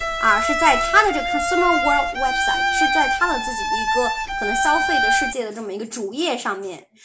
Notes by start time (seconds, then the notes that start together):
0.00 E5
1.07 F5
2.14 G5
3.19 A5
4.27 G5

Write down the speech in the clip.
啊，是在他的这个 consumer world website，是在他的自己的一个可能消费的世界的这么一个主页上面，